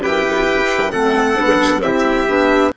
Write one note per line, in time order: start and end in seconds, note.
0.00 0.92 E4
0.00 0.90 G4
0.00 0.91 B4
0.00 0.91 G5
0.91 1.37 A3
0.91 1.35 C4
0.91 1.81 A4
0.91 1.80 F#5
1.35 1.80 B3
1.35 1.80 D4
1.80 2.24 C4
1.80 2.27 E4
1.80 2.72 G4
1.80 2.71 E5
2.27 2.72 B3
2.27 2.72 D4